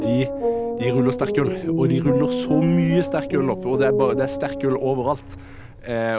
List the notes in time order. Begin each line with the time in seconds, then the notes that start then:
0.00 C#4
0.40 A#3
0.78 B3
1.20 G#3
1.44 F#3
1.63 E3
2.05 B3
2.48 C4
2.88 C#4
3.30 F#3
3.72 G#3
4.13 C#4